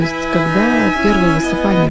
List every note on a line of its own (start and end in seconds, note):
0.00 0.47 E4
0.00 0.94 B4
0.00 1.42 E5
0.00 1.88 G#5
0.47 0.94 D#4
0.94 1.41 C#4
0.94 1.89 E4
1.42 1.89 B3
1.42 1.89 D#5